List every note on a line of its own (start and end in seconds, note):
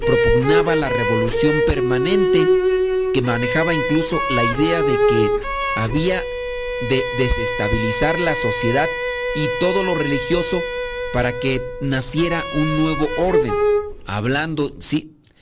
0.02 0.43 A#4
0.43 0.64 G#4
0.66 0.85 A#4
0.85 1.28 B4
1.32 1.73 A#4
1.73 3.24 F#4
3.24 4.10 B4
4.12 4.54 C#5
4.54 5.41 G#4
5.43 5.86 C#5
5.89 12.17 B4
12.17 13.04 C#5
13.04 13.26 B4
13.27 13.47 A4
13.47 13.90 G#4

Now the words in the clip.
propugnaba la revolución permanente, que manejaba incluso la idea de que había de desestabilizar la sociedad y todo lo religioso para que naciera un nuevo orden. Hablando, sí,